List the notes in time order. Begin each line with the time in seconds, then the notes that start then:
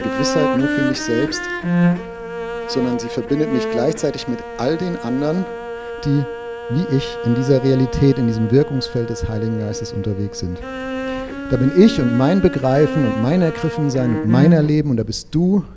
0.00 C4
0.60 D4
0.97 D#4
1.31 F4
1.63 F3
1.96 A#3
3.28 A3
3.98 A#3
10.61 C4
11.30 C#4
12.63 C4
13.27 A#3
13.97 D#3
14.28 F3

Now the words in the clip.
Gewissheit nur für mich selbst, sondern sie verbindet mich gleichzeitig mit all den anderen, die wie ich in dieser Realität, in diesem Wirkungsfeld des Heiligen Geistes unterwegs sind. Da bin ich und mein Begreifen und mein Ergriffensein und mein Erleben und da bist du